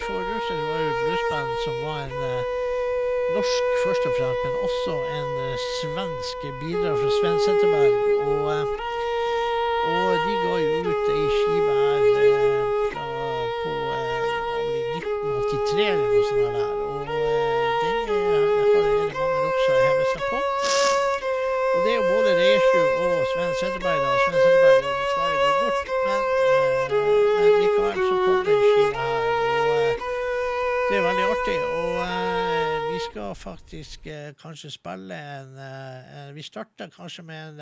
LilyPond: \new Staff \with { instrumentName = "violin" } { \time 4/4 \tempo 4 = 58 ais'2 b'2~ | b'2~ b'8 gis'4.~ | gis'8 ais'2 gis'4.~ | gis'8 ais'2 gis'4.~ |
gis'8 ais'4 gis'4 c''4 cis''8~ | cis''8 c''2~ c''8 cis''8 c''8 | cis''4 c''4 gis'4 fis'8 gis'8 | ais'4 b'2 ais'4 | }